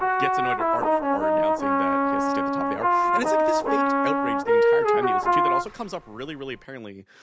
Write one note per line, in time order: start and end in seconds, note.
0.00 0.59 F#4
0.59 0.79 E4
0.84 1.01 D#4
1.01 1.20 C#4
1.20 1.59 D#4
1.59 2.79 C#4
2.82 3.22 F4
3.24 3.64 D#4
3.66 4.46 C#4
4.46 4.84 A#4
4.84 5.02 G#4
5.02 5.23 F#4
5.25 5.65 F4